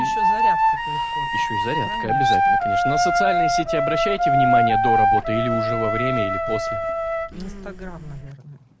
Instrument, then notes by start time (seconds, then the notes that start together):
flute
0.00 A5
0.76 A#5
2.07 G5
2.59 F5
3.65 E5
4.17 F5
4.68 G5
5.23 E5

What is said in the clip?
еще зарядка перед кофе. Еще и зарядка, Конечно. обязательно, конечно. На социальные сети обращайте внимание до работы или уже во время, или после? Инстаграм, наверное,